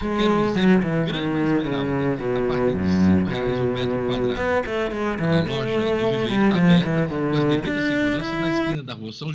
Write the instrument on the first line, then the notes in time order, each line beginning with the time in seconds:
cello
0.01 G#3
0.55 F#3
0.82 E3
1.11 D#3
1.64 C#3
2.20 B2
2.73 F#2
3.29 B2
4.35 B3
4.65 A3
4.91 G#3
5.19 E3
5.47 A3
6.29 G3
6.54 F3
6.84 E3
7.09 D3
7.66 D4
8.20 E4